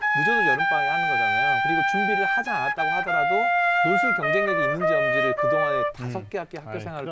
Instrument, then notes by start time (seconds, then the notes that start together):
trumpet
0.00 G#5
0.58 G5
2.45 G#5
2.77 G5
3.07 F5
4.21 D#5
4.47 D5
4.80 D#5
5.36 D5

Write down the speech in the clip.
늦어도 여름방학에 하는 거잖아요. 그리고 준비를 하지 않았다고 하더라도 논술 경쟁력이 있는지 없는지를 그동안에 다섯 개 학기 학교 생활을.